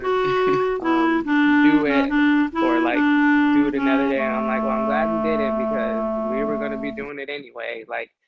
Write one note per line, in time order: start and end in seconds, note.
0.01 0.81 F#4
0.81 1.23 E4
1.24 1.85 D4
1.85 2.06 C#4
2.07 2.49 D4
2.52 2.91 E4
2.91 3.73 D4
3.73 4.15 C#4
4.15 7.06 A3